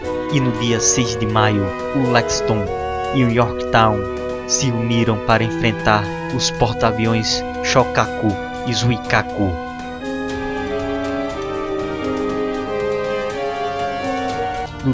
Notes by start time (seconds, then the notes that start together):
0.00 B3 D#4 F#4 B4
0.65 A#3 F#4 C#5
1.32 B3 B4 D#5
1.98 A#3 G#4 E5
2.36 G#3
2.64 A#3 F#4 C#5 F#5
3.19 E5
3.33 B3 B4 D#5
5.32 E3 E4 G#5
6.66 B3 D#4 F#5
9.99 C4 G#4 G#5
10.64 C#4 E5
11.33 D#4 G4 D#5
12.00 C4 G#4
12.64 G#3 G#4 C5
13.33 C#4 C#5 F5
14.00 C4 A#4 F#5
14.35 A#3